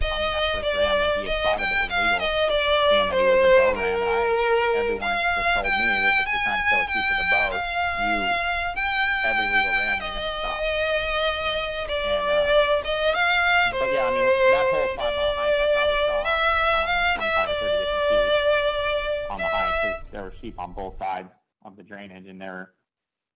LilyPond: \new Staff \with { instrumentName = "violin" } { \time 4/4 \tempo 4 = 96 dis''4 d''4 dis''8 g''8 f''8 dis''8 | d''4 c''4 ais'2 | f''4 g''4 gis''4 g''4 | f''2 g''2 |
dis''2. d''4~ | d''8 dis''8 f''4 c''2 | d''2 e''4 f''8 e''8 | d''2. e''4 | }